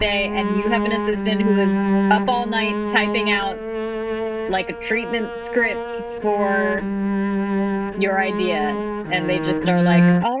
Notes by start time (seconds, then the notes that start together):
0.00 G#3
1.13 G3
2.27 G#3
3.39 A3
4.52 A#3
6.21 G#3
6.80 G3
7.92 G#3
9.04 D#3
9.64 F3